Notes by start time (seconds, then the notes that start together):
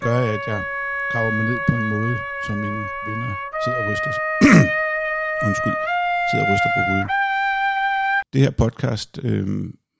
0.01 C#5
3.52 D#5
5.86 F5
7.07 G5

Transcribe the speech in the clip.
gør, at jeg graver mig ned på en måde, som mine venner sidder og ryster, undskyld, sidder og ryster på hovedet. Det her podcast øh,